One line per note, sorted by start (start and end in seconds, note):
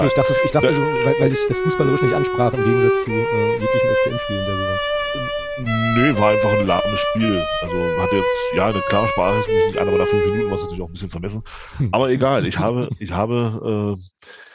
0.00 0.51 C5
0.54 1.31 A#4
1.32 1.50 G#4
1.50 2.53 F#4
2.55 3.06 G4
3.07 3.59 A#4
3.59 4.10 C5
4.10 5.64 D5
5.65 6.14 E5
6.14 6.65 C5
6.66 7.18 D5
7.19 7.67 D#5
7.67 8.69 B4
8.70 9.21 C#5
9.22 9.46 B4
9.46 9.72 A4
9.73 10.75 G#4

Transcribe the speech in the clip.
Okay, ich dachte, ich dachte, da, weil, weil ich das fußballerisch nicht ansprach im Gegensatz zu äh, jeglichem FCM-Spiel in der Saison. Nee, war einfach ein lahmes Spiel. Also hatte jetzt, ja, eine klare Sprache ist mich nicht an, aber nach fünf Minuten war es natürlich auch ein bisschen vermessen. Aber egal, ich habe, ich habe äh,